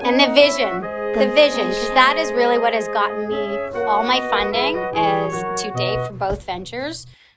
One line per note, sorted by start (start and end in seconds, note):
0.00 0.41 C4
0.00 0.40 D#4
0.00 0.40 D#5
0.00 0.20 G#5
0.23 0.40 F#5
0.40 0.79 C#4
0.40 0.60 E4
0.40 0.80 C#5
0.40 0.80 E5
0.62 0.82 F#4
0.79 3.29 G#3
0.79 3.72 G#4
0.79 3.32 C5
0.79 3.31 D#5
3.30 3.70 C#4
3.30 4.10 C#5
3.30 3.71 E5
3.73 4.11 A#3
3.73 4.53 F#4
3.73 4.12 F#5
4.10 4.30 B3
4.10 5.30 B4
4.10 4.52 D#5
4.30 4.50 A#3
4.52 4.72 G#3
4.52 4.73 E4
4.52 4.72 E5
4.72 4.92 F#3
4.72 4.93 F#4
4.72 4.93 D#5
4.92 5.32 E3
4.92 5.32 G#4
4.92 5.74 C#5
5.30 5.74 F#3
5.30 6.12 F#4
5.30 5.70 A#4
5.74 6.14 B2
5.74 6.14 B4
5.74 6.14 D#5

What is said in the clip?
and the vision the, The vision because that is really what has gotten me all my funding as to date for both ventures